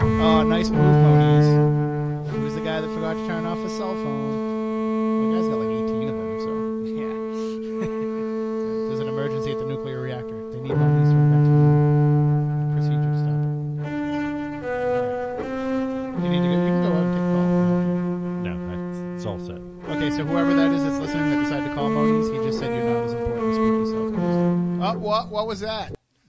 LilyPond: \new Staff \with { instrumentName = "double bass" } { \time 4/4 \tempo 4 = 77 a4 d2 a4~ | a1~ | a1~ | a4.~ a16 d2~ d16~ |
d4.~ d16 d'4 b4 c'16~ | c'8. f2.~ f16~ | f4. d'8 cis'4 d'4 | a4 ais4 a4 f4 | }